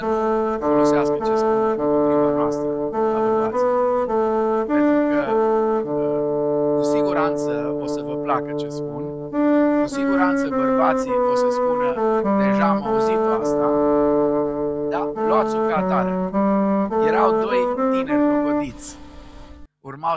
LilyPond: \new Staff \with { instrumentName = "bassoon" } { \time 4/4 \tempo 4 = 103 a4 d4 a4 d4~ | d4 a4 b4 a4 | d'4 a4 d2~ | d1 |
d'4 cis'4 c'4 b4~ | b8 a8 g4 a4 d4~ | d2 a4 fis4 | g4 a4 b8 c'8 d'4 | }